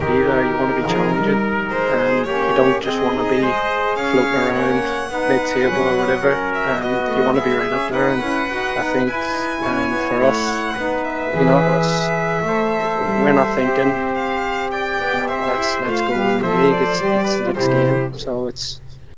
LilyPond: <<
  \new Staff \with { instrumentName = "violin" } { \time 4/4 \tempo 4 = 106 ais'2. c''4 | cis''4 dis''2 f''4 | fis''2.~ fis''8 e''8 | dis''4 e''4 fis''2 |
gis''2 fis''4. e''8~ | e''1~ | e''4 f''4 g''4 e''4 | f''4 e''8 d''4. c''4 | }
  \new Staff \with { instrumentName = "trumpet" } { \time 4/4 g'4. gis'8 ais'4. gis'8 | g'4 gis'4 c''4 cis''4~ | cis''4 b'2 ais'4 | fis'4 gis'4 b'2~ |
b'4 cis''2 b'4~ | b'2 c''2~ | c''2 d''4 c''4~ | c''8 b'8 c''4. b'8 g'4 | }
  \new Staff \with { instrumentName = "saxophone" } { \time 4/4 dis'1 | cis'4 c'8 dis'8 gis'2 | cis'4 dis'4 cis'8 b8 cis'4 | b4. cis'8 dis'8 e'8 fis'8 dis'8 |
e'2. dis'4 | gis'2 a'2 | g'1 | f'8 g'8 a'4 g'8. f'16 e'4 | }
  \new Staff \with { instrumentName = "double bass" } { \time 4/4 dis4. f8 g4 gis4 | ais4 c'4 gis4 cis'4 | ais4 b4 fis2 | b8 a8 gis4 b8 cis'8 dis'8 b8 |
e'8 dis'8 cis'8 b8 a4 b4 | e2 a4 g4 | c'2~ c'8 b8 c'8 e'8 | a8 g8 f4 g4 c4 | }
>>